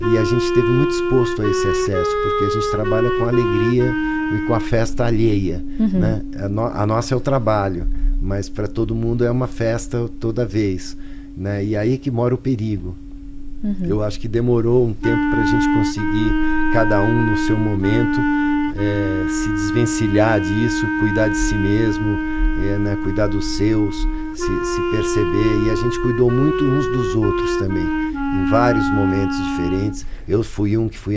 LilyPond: \new Staff \with { instrumentName = "clarinet" } { \time 4/4 \tempo 4 = 64 f'4. fis'8 gis'4 fis'8 f'8 | dis'4 cis'2.~ | cis'1~ | cis'1 |
d'4 dis'2 d'4 | dis'1~ | dis'2 f'2 | fis'4 f'8 dis'8 cis'2 | }